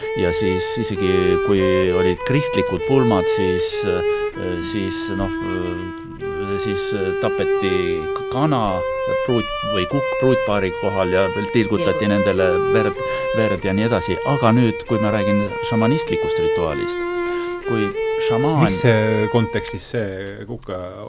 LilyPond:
\new Staff \with { instrumentName = "violin" } { \time 4/4 \tempo 4 = 97 a'4. g'4 c''8 a'8 b'8~ | b'8 a'4. gis'4 e'4~ | e'2 g'2~ | g'2 c''4 d''4 |
c''4 ais'2 c''4 | g'4 c''4 ais'2 | c''4 ais'4 a'4 f'4~ | f'8 g'8 a'4 ais'2 | }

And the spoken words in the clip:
ja siis isegi kui olid kristlikud pulmad, siis, siis noh, siis tapeti kana pruut või kukk pruutpaari kohal ja tilgutati Tilgu. nendele verd, verd ja nii edasi, aga nüüd, kui ma räägin šamanistlikust rituaalist, kui šamaan mis see kontekstis see kuka